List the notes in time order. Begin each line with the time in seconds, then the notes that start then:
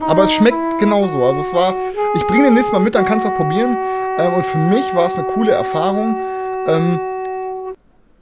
0.00 D#4
0.47 E4
0.97 F#4
1.93 G#4
2.90 F#4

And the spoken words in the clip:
Aber es schmeckt genauso. Also es war, ich bringe den nächstes Mal mit, dann kannst du auch probieren. Ähm, und für mich war es eine coole Erfahrung. Ähm,